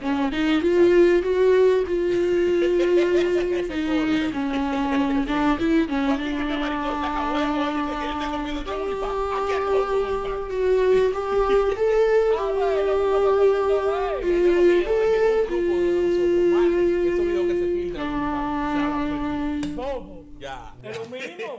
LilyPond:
\new Staff \with { instrumentName = "viola" } { \time 4/4 \tempo 4 = 97 cis'8 dis'8 f'4 fis'4 f'4~ | f'2 dis'4 cis'4~ | cis'8 d'8 e'8 cis'8 d'2~ | d'2 g'2~ |
g'4 fis'4 g'4 a'4 | g'2. f'4 | a'4 f'2.~ | f'4 d'2. | }